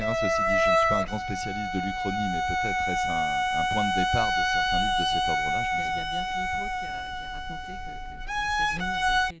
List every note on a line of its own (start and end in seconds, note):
0.00 1.03 E5
1.07 8.27 F#5
8.27 8.78 G#5
8.79 9.31 F#5